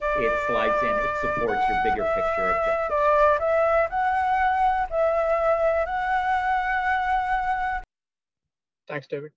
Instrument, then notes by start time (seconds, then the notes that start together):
flute
0.00 D5
1.47 F#5
1.97 E5
2.89 D5
3.39 E5
3.89 F#5
4.90 E5
5.85 F#5